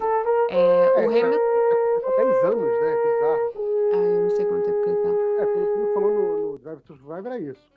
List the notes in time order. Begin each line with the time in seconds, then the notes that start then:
0.00 A4
0.24 A#4
0.52 C5
1.02 A#4
2.03 C5
2.52 A#4
3.55 G#4